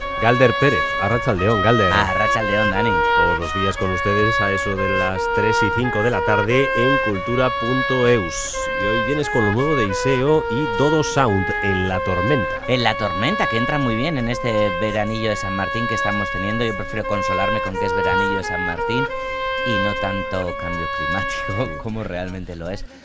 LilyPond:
\new Staff \with { instrumentName = "oboe" } { \time 4/4 \tempo 4 = 88 cis''2 dis''4 cis''8 c''8 | ais'4 dis''8 cis''4. c''8 ais'8~ | ais'8 gis'8 ais'8 c''4 cis''4.~ | cis''8 c''4 gis'8 cis''8 b'8 ais'4~ |
ais'8 gis'4 c''4 cis''4.~ | cis''4 c''4 cis''2~ | cis''4 c''4 ais'4 gis'8 ais'8 | c''2 cis''2 | }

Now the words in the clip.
Galder Pérez, Arrachaldeón, Galder. Arrachaldeón, Dani. Todos los días con ustedes a eso de las 3 y 5 de la tarde en cultura.eus. Y hoy vienes con lo nuevo de Iseo y Dodo Sound en La Tormenta. En La Tormenta, que entra muy bien en este veranillo de San Martín que estamos teniendo. Yo prefiero consolarme con que es veranillo de San Martín y no tanto cambio climático como realmente lo es.